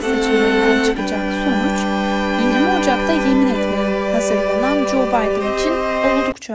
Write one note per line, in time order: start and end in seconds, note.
0.00 0.94 A3
0.00 0.95 C4
0.00 0.94 A4
0.00 0.95 F#5
0.95 5.41 G3
0.95 3.76 D4
0.95 5.39 B4
0.95 3.54 G5
3.55 5.41 D5
3.77 6.32 G4
5.39 6.32 C4
5.39 6.32 C5
5.39 6.32 D#5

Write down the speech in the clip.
seçimlerinden çıkacak sonuç 20 Ocak'ta yemin etmeye hazırlanan Joe Biden için oldukça